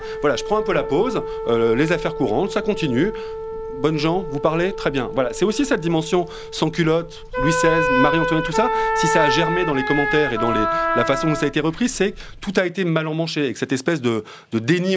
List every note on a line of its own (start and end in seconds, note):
0.00 7.27 A4
7.33 8.52 B4
8.52 9.73 A4
9.73 10.34 G#4
10.34 11.55 E4